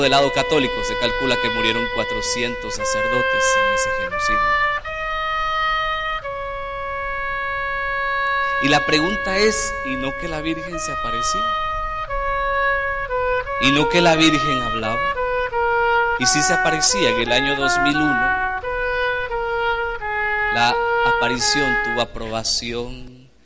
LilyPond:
\new Staff \with { instrumentName = "oboe" } { \time 4/4 \tempo 4 = 87 b'1 | c''2 d''4 dis''4~ | dis''4 cis''2.~ | cis''2.~ cis''8 dis''8~ |
dis''4. cis''4. b'8 cis''8 | ais'8 dis''4 cis''8 b'8 ais'4 fis'8~ | fis'8 b'8 gis'8 f'8 fis'4 b'4 | ais'4 gis'4 ais'4 gis'4 | }